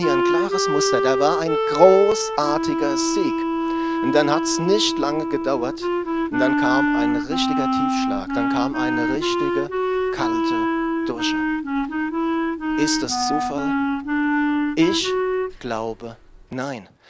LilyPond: \new Staff \with { instrumentName = "clarinet" } { \time 4/4 \tempo 4 = 124 f'4 g'2 a'4~ | a'4 e'2.~ | e'1 | f'8 e'8 d'2 c'4~ |
c'4 cis'4 dis'4 f'4 | fis'4 e'2 dis'4 | cis'8 dis'8 e'4 dis'4 b4 | cis'4 d'4. e'8 fis'4 | }